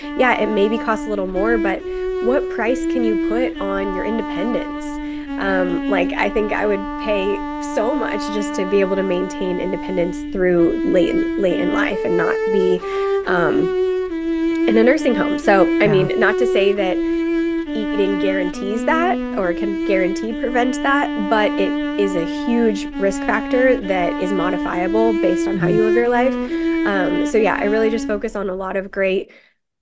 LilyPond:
\new Staff \with { instrumentName = "viola" } { \time 4/4 \tempo 4 = 68 d'4. e'8 fis'4 e'4 | d'2 cis'4 d'4~ | d'1 | e'4 d'8 a'4 g'8 fis'4 |
e'4 d'8 e'8 fis'4 e'4 | d'4 b4 e'4 d'4~ | d'2 cis'4 d'4 | e'4 f'8 b8 e'8 d'8 cis'4 | }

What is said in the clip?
yeah, it maybe costs a little more, but what price can you put on your independence? Um, like I think I would pay so much just to be able to maintain independence through late in, late in life and not be um, in a nursing home. So, I yeah. mean, not to say that eating guarantees that or can guarantee prevent that, but it is a huge risk factor that is modifiable based on mm-hmm. how you live your life. Um, so yeah, I really just focus on a lot of great